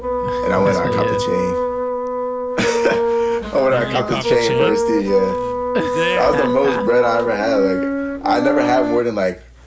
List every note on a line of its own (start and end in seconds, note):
0.00 2.60 B3
2.61 3.40 A#3
3.40 4.20 G#3
4.22 5.02 A#3
5.04 7.39 B3
7.39 8.19 C#4
8.22 9.01 D4